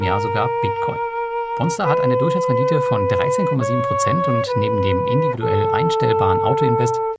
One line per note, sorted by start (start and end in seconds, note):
0.00 1.79 A#4
1.82 3.57 B4
3.57 4.45 C#5
4.45 5.35 B4
5.39 7.16 A4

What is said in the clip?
Jahr sogar Bitcoin. Bonster hat eine Durchschnittsrendite von 13,7 Prozent und neben dem individuell einstellbaren Autoinvest